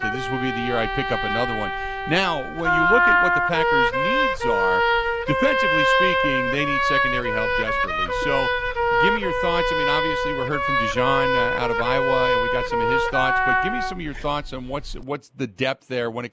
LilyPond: \new Staff \with { instrumentName = "oboe" } { \time 4/4 \tempo 4 = 137 g'1~ | g'2 f'2 | ais'4 c''4 ais'2 | c''2. cis''4~ |
cis''8 b'4 cis''8 dis''8 b'4. | ais'4 b'2. | cis''4 b'4. ais'8 b'4~ | b'4 ais'4 fis'2 | }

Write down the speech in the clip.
That this will be the year I'd pick up another one. Now, when you look at what the Packers' needs are, defensively speaking, they need secondary help desperately. So give me your thoughts. I mean, obviously, we heard from DeJean uh, out of Iowa, and we got some of his thoughts. But give me some of your thoughts on what's what's the depth there when it